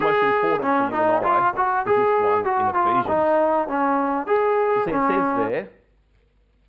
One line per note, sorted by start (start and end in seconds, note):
0.00 0.60 G#4
0.61 0.91 C#4
0.91 1.22 D#4
1.22 1.53 F4
1.56 1.85 F#4
1.85 2.44 G#4
2.44 2.74 F#4
2.74 3.04 F4
3.08 3.67 D#4
3.67 4.26 C#4
4.26 4.88 G#4
4.90 5.50 C#4